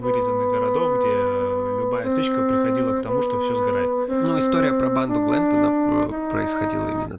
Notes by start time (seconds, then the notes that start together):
0.00 B3
2.02 C4
3.06 B3
4.06 C4
5.07 D4
6.09 D#4